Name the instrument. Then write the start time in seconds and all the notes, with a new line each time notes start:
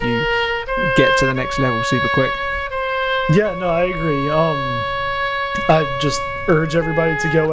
oboe
0.00 A#4
0.67 C5
1.35 C#5
2.70 C5
3.44 C#5
6.80 G#4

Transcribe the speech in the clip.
you get to the next level super quick. Yeah, no, I agree. Um, I just urge everybody to go